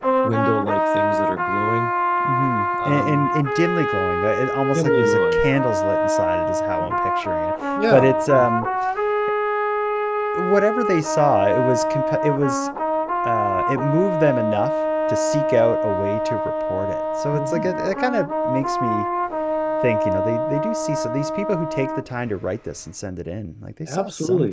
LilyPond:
\new Staff \with { instrumentName = "trombone" } { \time 4/4 \tempo 4 = 87 c'8 cis'8 dis'4 f'2~ | f'4 gis'2 ais'4 | dis'2 f'8 dis'8 cis'8 dis'8 | f'8 fis'8 gis'2. |
dis'2 cis'8 dis'8 f'4 | dis'1~ | dis'2 cis'8 dis'8 f'4 | dis'1 | }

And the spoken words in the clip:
window-like things that are glowing. hmm Um, and, and, and dimly glowing. It almost like there's glowing. like candles lit inside it is how I'm picturing it. Yeah. But it's um, whatever they saw, it was comp- it was uh, it moved them enough to seek out a way to report it. So it's like it, Mm-hmm. it kind of makes me think, you know, they they do see so these people who take the time to write this and send it in, like they saw Absolutely.